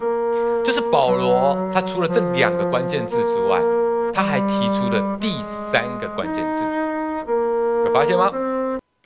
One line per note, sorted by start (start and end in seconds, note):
0.00 1.02 A#3
1.06 2.07 F#3
2.07 3.10 F3
3.10 4.13 A#3
4.14 5.17 G3
5.19 6.22 G#3
6.22 7.26 D#4
7.26 8.29 A#3
8.30 8.79 C4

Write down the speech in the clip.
就是保罗他除了这两个关键字之外。他还提出了第三个关键字，有发现吗？